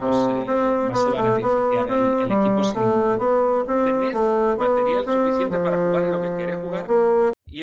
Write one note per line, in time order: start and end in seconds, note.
0.00 0.45 C3
0.46 0.92 C4
0.92 1.15 B3
1.16 1.39 A3
1.41 1.87 B3
1.88 2.28 C4
2.28 2.74 G3
2.74 3.18 A3
3.18 3.64 B3
3.67 4.12 C4
4.12 4.57 A3
4.57 5.03 B3
5.06 5.49 C4
5.49 6.86 F3
6.87 7.33 A#3